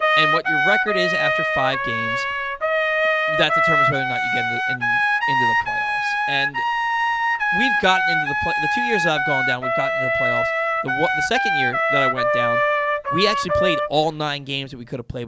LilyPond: \new Staff \with { instrumentName = "trumpet" } { \time 4/4 \tempo 4 = 138 dis''4 fis''4 dis''2 | cis''2 dis''2 | e''4 fis''2 gis''4 | ais''4 gis''2 ais''4~ |
ais''4 gis''4 fis''4 gis''4~ | gis''4 fis''4 e''2~ | e''4 fis''4 g''4 e''4 | d''2 cis''4 d''4 | }